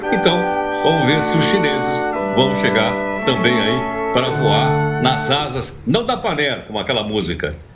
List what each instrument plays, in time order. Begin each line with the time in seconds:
0.00 double bass B3, trombone D4, flute G4, trumpet G5
1.06 double bass A3, flute F#4, trumpet F#5
2.12 double bass G3, flute B4, trumpet E5
3.19 double bass A3, trombone C#4, flute A4
4.29 double bass D3, trombone A3, trumpet F#5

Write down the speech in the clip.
Então, vamos ver se os chineses vão chegar também aí para voar nas asas, não da Panera, como aquela música,